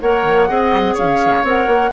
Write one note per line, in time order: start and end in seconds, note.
0.00 0.49 A#3
0.00 0.47 A#4
0.00 0.48 C#5
0.00 0.96 F#5
0.47 0.97 C4
0.47 1.43 G#4
0.47 0.93 D#5
0.93 1.43 C#4
0.93 1.89 C#5
0.93 1.45 F5
1.43 1.67 C4
1.43 1.91 A#4
1.43 1.91 F#5
1.67 1.91 A#3